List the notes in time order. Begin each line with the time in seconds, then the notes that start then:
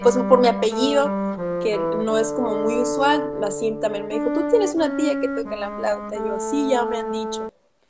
0.00 G3
0.69 A3
1.02 G3
1.36 F3
1.70 E3
2.05 D3
4.09 D4
4.75 C#4
5.44 G#3
6.13 A3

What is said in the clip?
pues por mi apellido, que no es como muy usual, así también me dijo, tú tienes una tía que toca la flauta, y yo, sí, ya me han dicho.